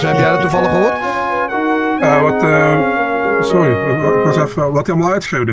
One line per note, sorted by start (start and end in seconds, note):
0.00 0.52 A#3
0.00 1.00 F#4
0.00 0.50 C#5
0.00 0.51 F#5
0.51 1.04 B3
0.51 1.00 D#5
0.51 1.48 G#5
1.00 1.53 C#4
1.00 1.50 F4
1.00 1.26 C#5
1.29 1.49 B4
1.48 1.98 D#4
1.48 2.01 F#4
1.48 1.98 A#4
1.48 1.98 F#5
1.98 2.48 C4
1.98 2.51 D#4
1.98 2.99 G#4
1.98 2.23 G#5
2.27 2.51 F#5
2.51 2.76 C#4
2.51 4.00 C#4
2.51 3.49 F5
2.77 2.96 C4
2.96 3.21 A#3
2.96 3.98 A#4
3.24 3.47 G#3
3.47 3.97 F#3
3.47 4.48 D#5
4.00 4.50 G#3
4.00 4.49 C4
4.00 4.23 G#4
4.23 4.48 F#4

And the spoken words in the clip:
heb jij dat toevallig gehoord? Eh, wat, eh, sorry, ik was even wat hij allemaal uitschreeuwde.